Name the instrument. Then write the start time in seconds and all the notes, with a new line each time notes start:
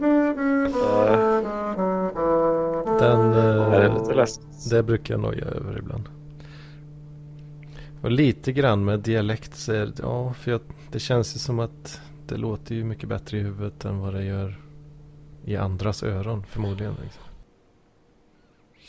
bassoon
0.00 D4
0.35 C#4
0.71 B3
1.06 A3
1.42 G#3
1.76 F#3
2.14 E3
2.84 A3
3.58 A2
4.29 D3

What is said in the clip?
eh, Den, är det eh, lite läskigt. det brukar jag noja över ibland. Och lite grann med dialekt så är det, ja, för jag, det känns ju som att det låter ju mycket bättre i huvudet än vad det gör i andras öron förmodligen. Liksom.